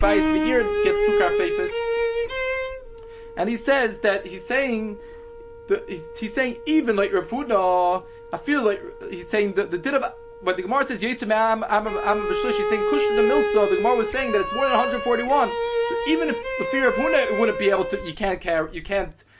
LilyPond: \new Staff \with { instrumentName = "violin" } { \time 4/4 \tempo 4 = 106 dis'4 gis'2 ais'4 | c''4 ais'2.~ | ais'1~ | ais'1~ |
ais'1~ | ais'4 gis'2.~ | gis'4 cis''2 ais'4~ | ais'4 c''2. | }